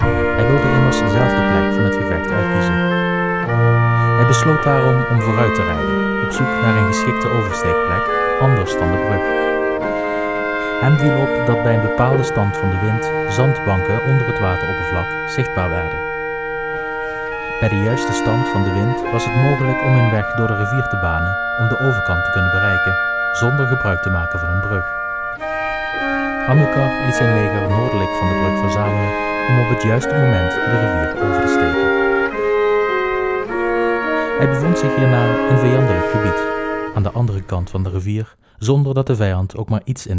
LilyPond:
<<
  \new Staff \with { instrumentName = "oboe" } { \time 4/4 \tempo 4 = 52 ais'2 c''4 d''4~ | d''8 dis''4 f''8 dis''8 d''4 c''8~ | c''8 f''2 g''4.~ | g''2. gis''8 ais''8~ |
ais''8 gis''8 g''8 f''2~ f''8~ | f''2 g''4 gis''4 | ais''4 gis''4 fis''4 f''4 | dis''4 cis''4 c''4 ais'4 | }
  \new Staff \with { instrumentName = "trumpet" } { \time 4/4 f'4 g'8 ais'4 a'8 ais'4~ | ais'8 c''8 ais'8 c''4 ais'8 gis'8 g'8~ | g'8 c''4 ais'2~ ais'8~ | ais'1~ |
ais'8 c''4 d''2~ d''8~ | d''2 dis''2 | cis''4 c''4 ais'4 gis'8 ais'8 | c''4 ais'4 gis'2 | }
  \new Staff \with { instrumentName = "horn" } { \time 4/4 d'2 f'2~ | f'2.~ f'8 dis'8~ | dis'4. d'4 dis'4.~ | dis'2.~ dis'8 f'8~ |
f'4 dis'8 ais'2~ ais'8~ | ais'2. dis'4~ | dis'2 cis'8 dis'8 f'8 g'8 | gis'8 fis'8 f'8 dis'16 cis'16 dis'2 | }
  \new Staff \with { instrumentName = "double bass" } { \time 4/4 ais8 a8 g4 f4 ais,4 | ais8 a8 g8 a4 ais8 b8 c'8 | ais8 gis4 ais4 dis4.~ | dis2~ dis8 dis'4 d'8~ |
d'8 c'4 ais2~ ais8~ | ais2 dis'8 cis'8 c'8 ais8 | gis8 g8 gis4 ais8 c'8 cis'4 | gis4 ais4 c'8 cis'8 dis'4 | }
>>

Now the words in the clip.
Hij wilde immers zelf de plek van het gevecht uitkiezen. Hij besloot daarom om vooruit te rijden, op zoek naar een geschikte oversteekplek anders dan de brug. Hem viel op dat bij een bepaalde stand van de wind zandbanken onder het wateroppervlak zichtbaar werden. Bij de juiste stand van de wind was het mogelijk om een weg door de rivier te banen om de overkant te kunnen bereiken, zonder gebruik te maken van een brug. Hamilcar liet zijn leger noordelijk van de brug verzamelen om op het juiste moment de rivier over te steken. Hij bevond zich hierna in vijandelijk gebied, aan de andere kant van de rivier, zonder dat de vijand ook maar iets in